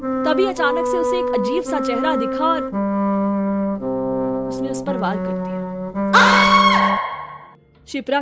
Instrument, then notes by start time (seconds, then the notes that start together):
bassoon
0.00 C4
0.55 B3
1.64 C4
2.71 G3
3.78 C3
4.85 F#3
5.93 G3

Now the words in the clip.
तभी अचानक से उसे एक अजीब सा चेहरा दिखा और उसने उस पर वार कर दिया। शिप्रा